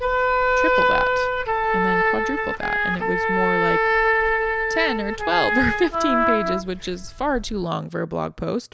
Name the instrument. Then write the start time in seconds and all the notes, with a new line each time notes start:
oboe
0.00 B4
1.46 A4
2.60 G#4
2.99 A4
5.18 G#4
5.91 E4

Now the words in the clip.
triple that and then quadruple that. And it was more like 10 or 12 or 15 pages, which is far too long for a blog post